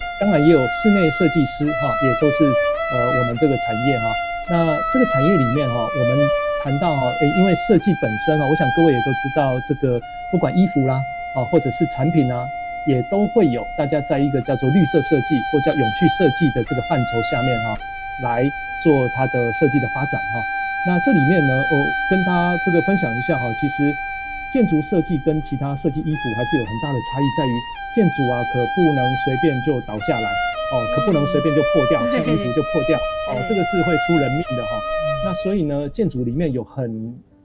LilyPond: \new Staff \with { instrumentName = "violin" } { \time 4/4 \tempo 4 = 54 f''4. e''8 d''8 e''8 f''4 | e''4 d''4 f''4 g''4~ | g''4 f''2.~ | f''4 g''2 f''4 |
g''1~ | g''2.~ g''8 gis''8 | ais''4 g''2 f''8 dis''8 | d''4 dis''4 f''4 dis''4 | }